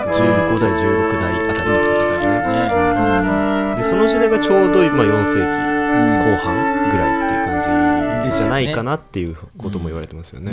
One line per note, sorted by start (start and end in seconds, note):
0.00 0.59 E3
0.00 1.61 E4
0.00 0.58 G#4
0.00 0.53 D5
0.59 1.12 A3
0.59 2.67 A4
0.59 1.65 C#5
1.12 1.63 A2
1.61 2.16 D3
1.61 2.41 F4
1.61 2.17 D5
2.17 2.43 D4
2.17 3.23 F5
2.41 2.68 C4
2.41 2.67 E4
2.67 2.95 A#3
2.67 3.77 D4
2.67 2.94 D5
2.94 3.23 A3
2.94 3.21 C5
3.22 3.78 G3
3.22 3.76 A#4
3.22 4.29 E5
3.77 4.29 A3
3.77 4.30 C#4
3.77 8.53 A4
4.29 5.86 D3
4.29 6.41 D4
4.29 5.35 D5
5.37 6.41 F#5
5.86 6.39 D4
6.41 7.48 C#4
6.41 6.68 E4
6.41 7.20 A5
6.69 6.96 D4
6.97 7.49 E4
7.20 7.46 G5
7.46 8.26 D4
7.46 8.28 D4
7.46 7.99 F#5
7.99 8.52 E5
8.26 8.53 C#4
8.26 8.53 E4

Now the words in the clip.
15代16代あたりということですね,、りですね。ううん。ん でその時代がちょうど、まあ、4世紀うん。後半ぐらいっていう感じじゃないかなっていうことも言われてますよね。